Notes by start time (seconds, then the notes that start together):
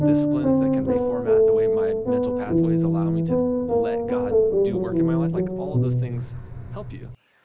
0.00 D4
0.42 C4
0.86 B3
1.25 A3
2.05 B3
2.49 E3
3.29 B3
3.69 A#3
4.09 B3
4.30 A3
4.51 G3
4.73 F#3
4.92 E3
5.34 F#3
5.73 B2